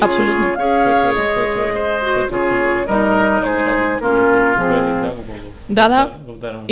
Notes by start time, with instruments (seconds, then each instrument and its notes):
0.00 bassoon C#3, clarinet F4, oboe G#4, flute C#5
0.55 bassoon C#4, clarinet G#4, oboe C#5, flute F5
1.13 bassoon G#3, flute D#5
1.74 oboe C5
2.01 clarinet F#4
2.28 bassoon C#3, clarinet F4, oboe G#4, flute C#5
2.86 bassoon G3, clarinet D#4, oboe A#4, flute D#5
3.41 bassoon G#3, oboe G#4, flute C5
3.99 bassoon A#3, clarinet C#4, oboe F4, flute A#4
4.56 bassoon F3, clarinet C4, flute G#4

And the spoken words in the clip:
Абсолютно. Което е, което е, което е фундаментално, нали, прави разликата между победа и загуба в, да, да. в, в даден момент.